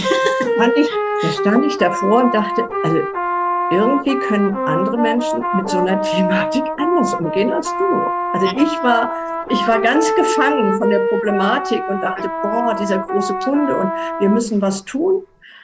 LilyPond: \new Staff \with { instrumentName = "trombone" } { \time 4/4 \tempo 4 = 133 c''4 ais'4 gis'4 g'4 | f'2 g'4 f'4~ | f'4 g'4 c'4 d'8 dis'8 | f'8 d'8 dis'2 f'4 |
dis'4 f'2 e'4~ | e'4 f'8 g'8 a'2 | ais'4 fis'2 e'4~ | e'4 fis'4 e'2 | }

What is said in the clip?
stand ich, da stand ich davor und dachte, also irgendwie können andere Menschen mit so einer Thematik anders umgehen als du. Also ich war, ich war ganz gefangen von der Problematik und dachte, boah, dieser große Kunde und wir müssen was tun.